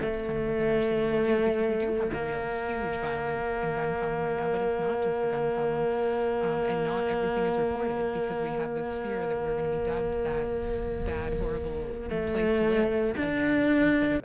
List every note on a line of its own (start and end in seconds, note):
0.00 2.11 A3
2.13 12.09 A#3
12.09 13.14 A3
13.16 14.20 D4